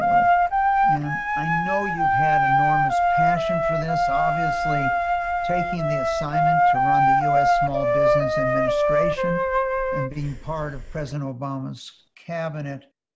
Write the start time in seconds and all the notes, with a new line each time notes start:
0.00 F5
0.50 G5
1.03 G#5
1.97 G5
2.89 F5
3.35 E5
3.86 F5
5.77 E5
6.31 F5
6.74 G5
7.20 F5
7.72 D5
8.19 D#5
8.67 D5
9.16 C5